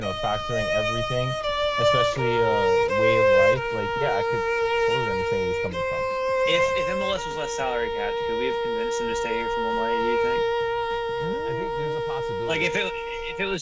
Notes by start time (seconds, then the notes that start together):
0.01 D#5
1.43 D5
2.17 A#4
2.88 C5
3.55 A#4
5.72 C5
7.15 A#4